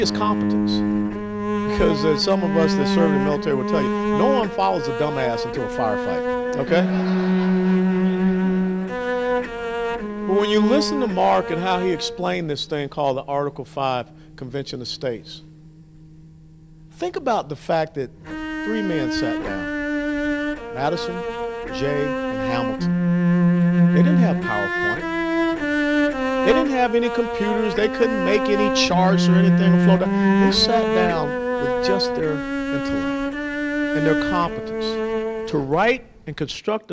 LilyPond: \new Staff \with { instrumentName = "cello" } { \time 4/4 \tempo 4 = 54 gis,4 gis4 g4 gis4 | ais4 b4 fis2 | b8 ais8 gis4 ais4 dis4~ | dis1~ |
dis8 dis'4 d'4 ais4 c'8~ | c'8 f4. f'8 e'8 d'8 c'8 | ais4 c'4 f4 g8 a8 | b4 cis'4 d'4 a4 | }